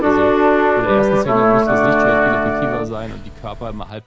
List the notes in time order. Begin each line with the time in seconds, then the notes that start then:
0.00 D4 F#4 A4
0.84 G3 G4 B4
1.24 A3 E4 C#5
1.65 D3 F#4 D5